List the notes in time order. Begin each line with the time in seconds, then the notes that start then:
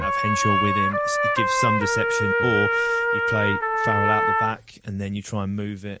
0.00 C#5
0.92 D5
1.36 C5
1.80 A#4
3.61 A4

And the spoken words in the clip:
have Henshaw with him. It gives some deception. Or you play Farrell out the back and then you try and move it.